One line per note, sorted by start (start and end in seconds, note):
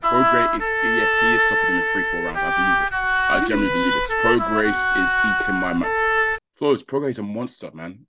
0.02 0.59 E4
0.59 2.34 A4
2.34 2.90 G4
2.90 3.49 F#4
3.50 4.08 B4
4.08 4.37 A4
4.38 4.62 E4
4.62 5.79 F#4
5.82 6.38 A4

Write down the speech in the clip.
Prograis is yes, he is stopping him in three, four rounds. I believe it. I generally believe it. Prograis is eating my man. Flores, Prograis is a monster, man.